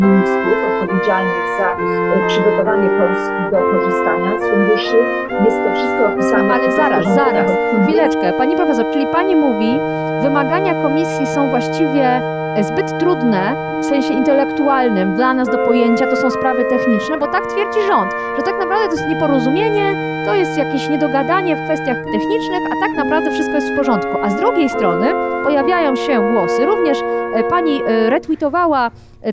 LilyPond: <<
  \new Staff \with { instrumentName = "trumpet" } { \time 4/4 \tempo 4 = 68 c''4 d''4 c''4 ais'4 | c''4 d''8 dis''8 f''4 dis''4 | f''4 g''2.~ | g''1~ |
g''4. f''4 dis''4 d''8~ | d''4. g''2~ g''8~ | g''4 ais''4 gis''4 f''4~ | f''4 cis''2. | }
  \new Staff \with { instrumentName = "horn" } { \time 4/4 g'8 a'8 ais'4 a'4 g'4 | f'2 g'2 | ais'1~ | ais'1~ |
ais'4. c''2 ais'8~ | ais'1~ | ais'2 gis'2 | f'1 | }
  \new Staff \with { instrumentName = "trombone" } { \time 4/4 e'4 f'4. dis'8 d'4 | c'4 ais8 c'8 d'4 c'4 | d'4 dis'2.~ | dis'1~ |
dis'4. c'2 f'8~ | f'4. dis'2~ dis'8~ | dis'2. cis'4 | c'4 ais2. | }
  \new Staff \with { instrumentName = "tuba" } { \time 4/4 c'4 ais4 f4 g4 | a4 ais4 b4 c'4 | ais4 dis'2 dis4~ | dis2.~ dis8 dis'8~ |
dis'4. a2 ais8~ | ais4. dis2~ dis8~ | dis4 dis'4 c'4 cis'4 | a4 ais2. | }
>>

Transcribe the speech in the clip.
ministrów odpowiedzialnych za e, przygotowanie Polski do korzystania z funduszy. Jest to wszystko opisane. No, ale zaraz, zaraz, chwileczkę. Pani profesor, czyli pani mówi, wymagania komisji są właściwie zbyt trudne w sensie intelektualnym dla nas do pojęcia, to są sprawy techniczne, bo tak twierdzi rząd, że tak naprawdę to jest nieporozumienie, to jest jakieś niedogadanie w kwestiach technicznych, a tak naprawdę wszystko jest w porządku. A z drugiej strony pojawiają się głosy, również e, pani e, retweetowała e,